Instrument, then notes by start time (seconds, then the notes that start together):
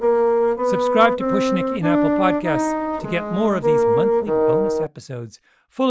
bassoon
0.00 A#3
0.56 B3
1.18 C4
1.81 D4
2.42 D#4
3.02 G#3
3.61 A#3
4.26 D#3